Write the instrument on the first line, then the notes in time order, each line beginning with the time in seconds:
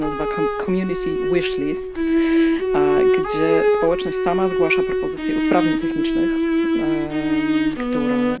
viola
0.01 G#4
0.65 F#4
1.95 E4
2.59 F#4
3.23 G#4
3.87 F#4
5.17 D#4
5.80 E4
7.10 D#4
7.76 B3